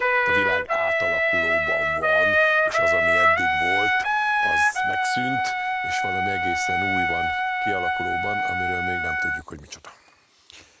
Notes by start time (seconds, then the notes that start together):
0.00 B4
0.68 E5
2.01 D#5
2.73 E5
3.36 F#5
4.04 G#5
4.74 F#5